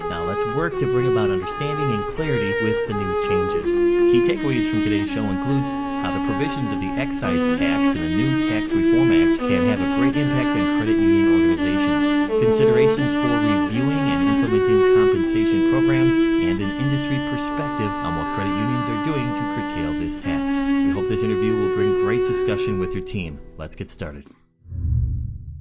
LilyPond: \new Staff \with { instrumentName = "viola" } { \time 4/4 \tempo 4 = 83 gis'4 fis'4 gis'4 ais'4 | gis'4 f'4 dis'4 cis'4~ | cis'2 b8 cis'8 dis'4 | e'4 b8 cis'8 d'4 e'4 |
d'4 a4 d'4 cis'4 | fis'4 e'2 d'4~ | d'1 | cis'4 fis'2. | }